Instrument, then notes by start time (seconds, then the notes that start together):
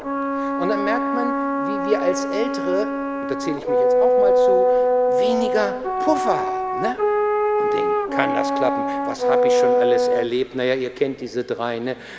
trombone
0.00 C#4
3.62 B3
5.84 F#4
6.97 G#4
8.07 C#4
9.16 B3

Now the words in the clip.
Und dann merkt man, wie wir als Ältere und da zähle ich mich jetzt auch mal zu, weniger Puffer haben. Ne? Und denken, kann das klappen? Was habe ich schon alles erlebt? Naja, ihr kennt diese drei, ne?